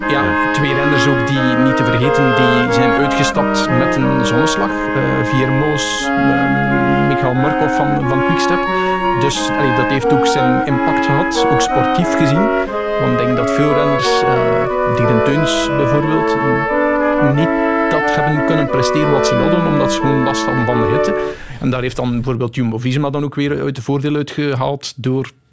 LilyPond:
<<
  \new Staff \with { instrumentName = "flute" } { \time 4/4 \tempo 4 = 90 c''4 cis''4 dis''4 f''4~ | f''4 dis''4 cis''4 c''4~ | c''4 f''2 fis''4 | gis''4 ais''4 gis''4 fis''4 |
gis''4 fis''4 e''4 dis''4 | e''4 fis''8 e''8 d''4 e''8 d''8 | cis''4 d''4 e''4 fis''8 e''8 | d''2 cis''4 d''4 | }
  \new Staff \with { instrumentName = "oboe" } { \time 4/4 gis'2~ gis'8 ais'8 c''4 | cis''8 c''8 ais'8 gis'8 ais'4 gis'4~ | gis'1 | cis''2 c''4 ais'4 |
gis'4 cis''8 dis''8 gis'8 ais'8 c''4 | cis''2 b'2 | a'4. gis'16 fis'16 a'2 | b'2 a'2 | }
  \new Staff \with { instrumentName = "clarinet" } { \time 4/4 dis'4 f'4 dis'4 gis'4 | cis'4 dis'2.~ | dis'4 cis'4 f'4 dis'4 | f'4 fis'8 f'8 dis'4 cis'8 dis'8 |
e'4. dis'8 e'8 fis'8 gis'4~ | gis'4 fis'2 e'4~ | e'4 d'4 e'4 d'8 e'8 | fis'4 e'2 fis'4 | }
  \new Staff \with { instrumentName = "bassoon" } { \time 4/4 gis4 cis'4 c'4 ais8 a8 | ais8 gis8 g8 f8 g8 dis8 gis4 | gis,4 cis4 cis'4 c'4 | cis'4 fis4 gis4 ais8 c'8 |
cis'4 ais8 c'8 cis'4 gis4 | cis'8 b8 ais4 b8 a8 gis4 | a4 b4 cis'4 d'8 cis'8 | b8 a8 g4 a4 d4 | }
>>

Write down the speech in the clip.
Ja, ja, twee renners ook die, niet te vergeten, die zijn uitgestapt met een zonneslag. Uh, Viermoos, uh, Michael Murkoff van, van Quickstep. Dus allee, dat heeft ook zijn impact gehad, ook sportief gezien. Want ik denk dat veel renners, uh, Dieren Teuns bijvoorbeeld, niet dat hebben kunnen presteren wat ze wilden, omdat ze gewoon last hadden van de hitte. En daar heeft dan bijvoorbeeld Jumbo-Visma dan ook weer uit de voordeel uitgehaald door